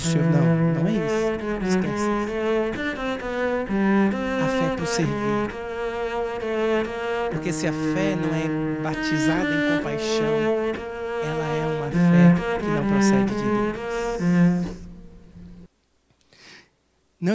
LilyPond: \new Staff \with { instrumentName = "cello" } { \time 4/4 \tempo 4 = 131 e2 a4 gis8 fis8 | gis4 a4 d'8 c'8 b4 | g4 c'4. ais8 gis4 | ais2 a4 ais4 |
dis2.~ dis8 dis'8~ | dis'8 d'4 a2 ais8~ | ais2 f4 ais8 gis8 | g4 gis4 ais4 f4 | }